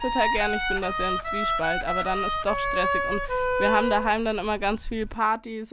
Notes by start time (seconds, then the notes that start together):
0.00 A#5
0.39 F#5
0.81 D#5
1.23 E5
1.62 F#5
1.86 E5
2.04 D#5
2.45 C#5
3.28 B4